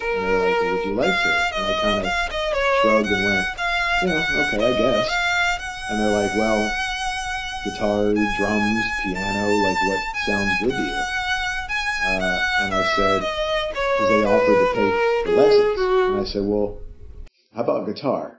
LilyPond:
\new Staff \with { instrumentName = "violin" } { \time 4/4 \tempo 4 = 118 ais'2 f''4 dis''4 | f''8 dis''8 cis''4 fis''4 f''4 | fis''4 dis''4 f''4 fis''4~ | fis''1 |
gis''2 a''2 | gis''4 fis''2 gis''4 | fis''4 e''4 dis''4 cis''4 | b'4 ais'4 gis'4 fis'4 | }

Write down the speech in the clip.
And they were like, "Well, would you like to?" And I kind of shrugged and went, "Yeah, okay, I guess." And they're like, "Well, guitar, drums, piano, like what sounds good to you?" uh, and I said, because they offered to pay for lessons, and I said, well, how about guitar?